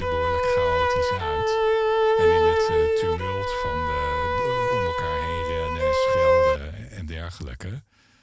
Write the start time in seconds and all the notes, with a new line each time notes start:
0.00 B4
1.19 A4
3.19 B4
5.78 C5